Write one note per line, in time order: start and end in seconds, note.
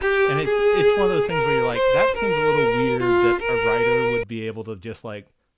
0.01 0.44 G4
0.45 1.28 G#4
1.28 1.71 A#4
1.74 2.14 C5
2.14 2.99 A#4
2.99 3.39 F4
3.39 4.23 A#4